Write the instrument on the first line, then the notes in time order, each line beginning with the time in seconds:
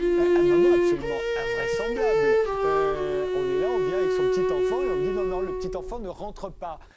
viola
0.00 F4
1.01 A#4
1.97 A4
2.45 G4
2.94 F#4